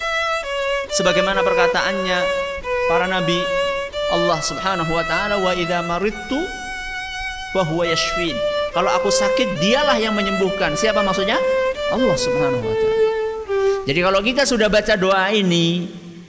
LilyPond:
\new Staff \with { instrumentName = "violin" } { \time 4/4 \tempo 4 = 138 e''4 cis''4 d''4 b'4 | cis''2 b'4 cis''4~ | cis''4 d''4 e''2~ | e''2 fis''2~ |
fis''2 e''4 d''4 | c''2 d''4 e''4 | d''2 c''4 d''8 c''8 | b'4 a'2 g'4 | }